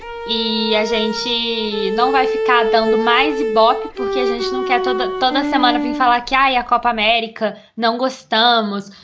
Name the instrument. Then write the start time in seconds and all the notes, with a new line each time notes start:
violin
0.00 A#4
1.70 A4
3.96 G4
4.38 F#4
5.27 D4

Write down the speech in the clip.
E a gente não vai ficar dando mais ibope, porque a gente não quer toda, toda semana vir falar que ai, a Copa América não gostamos.